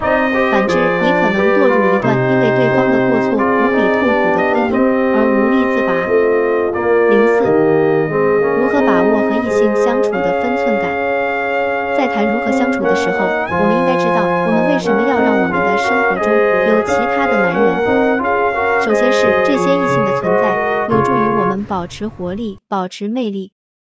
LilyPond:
<<
  \new Staff \with { instrumentName = "trumpet" } { \time 4/4 \tempo 4 = 89 dis''4 d''2 c''4~ | c''4 d''4. dis''16 f''16 dis''4~ | dis''2 d''4 dis''4~ | dis''2. f''4~ |
f''2. fis''4 | gis''2 fis''4 f''4 | dis''4 f''4 fis''4 f''4 | dis''4 cis''4 dis''4 cis''4 | }
  \new Staff \with { instrumentName = "horn" } { \time 4/4 d''8 c''4. b'4 g'4~ | g'4 gis'4 g'2~ | g'4 f'2 g'4 | gis'2 c''4 cis''4~ |
cis''1 | c''2 ais'4 gis'8 ais'8 | c''4 cis''8 c''8 ais'4 gis'8 ais'8 | c''4 cis''4 c''8 ais'8 gis'4 | }
  \new Staff \with { instrumentName = "trombone" } { \time 4/4 dis'8 g'8 gis'8 d'8 g'8 f'8 dis'4~ | dis'4 f'8 dis'8 d'4 c'4~ | c'2 ais2 | c'8 cis'8 dis'4 gis'2~ |
gis'2. cis'8 dis'8 | f'4. dis'8 cis'8 dis'8 f'8 fis'8 | gis'2 cis'8 dis'8 f'8 fis'8 | gis'2 fis'4 f'4 | }
  \new Staff \with { instrumentName = "tuba" } { \time 4/4 c'4 f4 g4 c4 | c'2 b4 c'4~ | c'4 a4 ais4 dis4 | gis8 ais8 c'4 gis4 cis'4~ |
cis'2~ cis'8 c'8 ais4 | f2 ais8 c'8 cis'4 | gis8 fis8 cis'4 ais8 c'8 cis'4 | gis8 fis8 f8 cis8 gis4 cis4 | }
>>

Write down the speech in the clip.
反之，你可能堕入一段因为对方的过错无比痛苦的婚姻而无力自拔。零四，如何把握和异性相处的分寸感？在谈如何相处的时候，我们应该知道我们为什么要让我们的生活中有其他的男人。首先是这些异性的存在有助于我们保持活力、保持魅力。